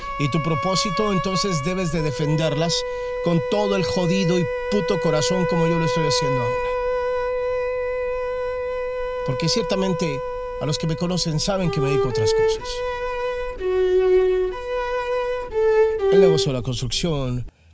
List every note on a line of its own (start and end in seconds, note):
0.00 1.94 C#5
1.96 11.63 B4
11.63 12.10 G4
12.10 12.59 A4
12.59 13.56 B4
13.59 14.51 F#4
14.51 15.48 B4
15.50 15.98 A4
15.98 16.46 G4